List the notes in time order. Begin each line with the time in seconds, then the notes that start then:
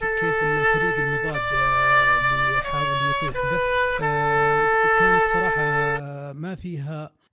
0.00 A4
1.33 D5
2.63 C#5
3.34 B4
4.00 A4